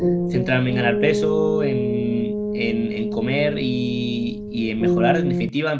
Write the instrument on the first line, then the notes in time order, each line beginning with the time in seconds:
tuba
0.00 F3
0.33 F#3
0.67 G#3
4.79 F3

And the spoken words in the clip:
centrarme en ganar peso, en, en, en comer y, y, en mejorar, en definitiva, en